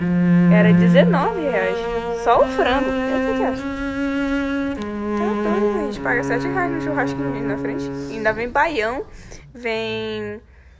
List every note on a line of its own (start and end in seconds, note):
0.00 1.19 F3
1.19 2.39 A#3
2.39 3.58 C4
3.58 4.76 C#4
4.76 5.95 G#3
5.95 8.35 C#3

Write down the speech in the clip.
Era 19 reais. Só o frango. É, que te acha? Tá doido, a gente paga 7 reais no churrasquinho ali na frente. E ainda vem baião, vem